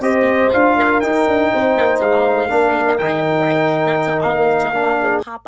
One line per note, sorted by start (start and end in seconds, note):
0.00 0.50 C4
0.00 0.51 G4
0.00 0.76 C5
0.00 0.52 D#5
0.52 1.02 D4
0.52 1.02 F4
0.52 1.00 F5
0.76 1.50 A#4
1.00 1.26 D#4
1.00 2.49 D#4
1.00 1.99 G5
1.27 1.52 D4
1.52 1.78 C4
1.52 2.51 C5
1.78 2.00 A#3
2.00 2.49 G#3
2.00 2.98 F5
2.49 2.99 A#3
2.49 2.98 D4
2.49 5.00 A#4
2.98 4.23 D#3
2.98 4.73 D#4
2.98 4.22 G5
4.22 5.23 A#3
4.22 5.21 F5
4.73 5.23 D4
5.00 5.23 G#4